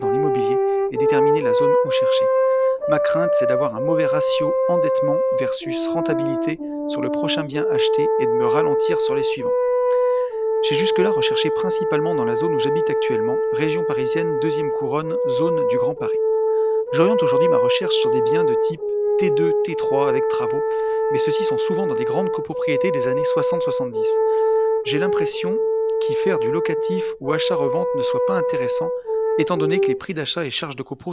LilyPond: \new Staff \with { instrumentName = "horn" } { \time 4/4 \tempo 4 = 64 g'4 a'8 b'8 c''4 d''4 | c''2 e'4 d'4 | a'2 b'4 a'4~ | a'1 |
b'4 a'4 b'4 a'4 | gis'4 a'2. | b'4. a'4 gis'8 a'4~ | a'4 b'2 a'8 g'8 | }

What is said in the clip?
dans l'immobilier et déterminer la zone où chercher. Ma crainte, c'est d'avoir un mauvais ratio endettement versus rentabilité sur le prochain bien acheté et de me ralentir sur les suivants. J'ai jusque-là recherché principalement dans la zone où j'habite actuellement, région parisienne, deuxième couronne, zone du Grand Paris. J'oriente aujourd'hui ma recherche sur des biens de type T2, T3 avec travaux, mais ceux-ci sont souvent dans des grandes copropriétés des années 60-70. J'ai l'impression qu'y faire du locatif ou achat-revente ne soit pas intéressant, étant donné que les prix d'achat et charges de copro